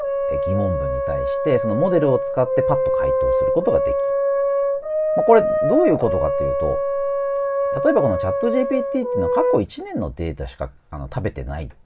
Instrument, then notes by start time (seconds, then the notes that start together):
horn
0.00 C#5
2.42 C5
3.60 C#5
4.82 D#5
6.01 C#5
9.01 B4